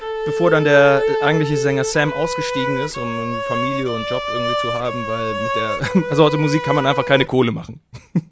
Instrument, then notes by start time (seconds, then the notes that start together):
violin
0.00 A4
1.94 B4
2.93 C#5
3.84 D5
4.84 C#5
5.82 B4